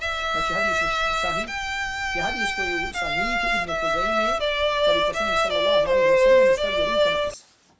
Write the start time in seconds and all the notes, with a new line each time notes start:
0.00 E5
1.47 G5
2.93 F5
3.67 E5
4.39 D5
5.13 E5
5.49 D5
5.86 C5
6.57 D5